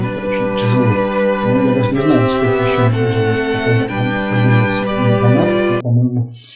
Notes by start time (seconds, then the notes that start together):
0.00 G3 D4 B4
1.92 C4 G4 E5
2.44 B3
2.91 A3 A4 F#5
3.87 G3 D4 B4 G5
4.85 G4 D5
5.34 F4